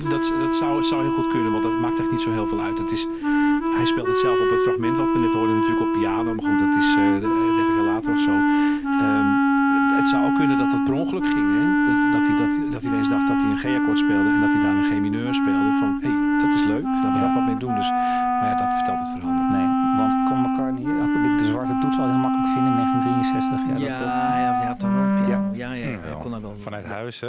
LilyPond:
\new Staff \with { instrumentName = "clarinet" } { \time 4/4 \tempo 4 = 75 e'1 | d'8 e'8 fis'4 e'2 | d'4 e'4 d'4 cis'4~ | cis'2 d'2 |
cis'4 d'2 cis'4 | d'4 c'4 b2 | c'2 d'4 c'4~ | c'2 b4 g4 | }